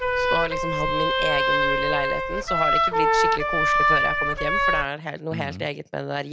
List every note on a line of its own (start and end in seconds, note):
0.00 0.48 B4
0.49 2.43 C5
2.47 2.91 E5
2.91 3.38 A4
3.38 4.35 D5
4.36 4.85 C#5